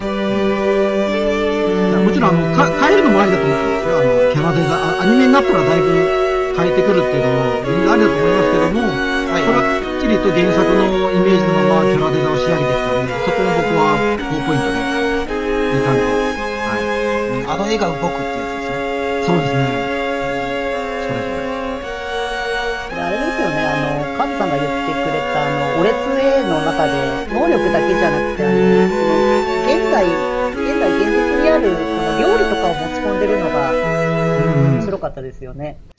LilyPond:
<<
  \new Staff \with { instrumentName = "violin" } { \time 4/4 \tempo 4 = 55 d''2 e''2 | fis''4 e''4 dis''4 cis''4 | fis''8 e''8 dis''4 cis''4 dis''4 | f''4 fis''4 gis''2 |
f''1 | fis''4 gis''4 f''2 | fis''4 gis''4 a''2 | gis''4 fis''4. e''4. | }
  \new Staff \with { instrumentName = "violin" } { \time 4/4 b'4 a'4 b'4 ais'8 b'8 | cis''2 b'8 ais'8 gis'4 | fis'4. gis'8 ais'4 b'4~ | b'4 ais'4 gis'4 c''4 |
cis''1~ | cis''4 dis''4 cis''2~ | cis''4 b'4 a'8 b'8 cis''4 | gis'4 cis''4 b'2 | }
  \new Staff \with { instrumentName = "viola" } { \time 4/4 g'4 d'4 g'2 | fis'2. e'8 dis'8 | cis'4 dis'8 e'8 fis'2 | gis'4 cis'4 dis'4 gis'4~ |
gis'1 | ais'4 gis'2. | cis'4 f'4 fis'2 | e'2 dis'4 gis'4 | }
  \new Staff \with { instrumentName = "cello" } { \time 4/4 g4. fis8 e8 d'8 cis'8 b8 | ais2 b4 cis'8 b8 | ais4 b4 fis4 b4 | ais8 gis8 ais4 c'4 gis4 |
cis'2. c'4 | ais4 c'4 cis'4 b4 | ais4 gis4 fis8 gis8 a8 b8 | cis'8 b8 a4 b4 e4 | }
>>